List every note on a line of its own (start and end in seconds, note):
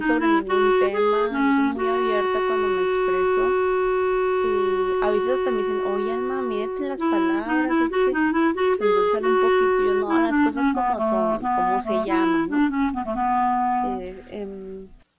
0.00 0.19 D#4
0.19 0.41 E4
0.46 0.90 F#4
0.91 1.30 G#4
1.30 1.74 C#4
1.75 6.98 F#4
6.98 7.42 E4
7.45 7.67 D#4
7.67 7.89 E4
7.90 8.11 F#4
8.11 8.32 D#4
8.32 8.53 E4
8.54 8.76 F#4
8.78 9.19 G#4
9.19 10.06 F#4
10.06 10.28 E4
10.28 10.50 D4
10.53 10.73 C#4
10.73 10.95 B3
10.96 11.40 A3
11.40 11.83 B3
11.83 12.05 A3
12.07 12.48 E4
12.48 12.69 D4
12.69 12.91 C#4
12.93 13.04 B3
13.05 13.14 A3
13.14 14.02 B3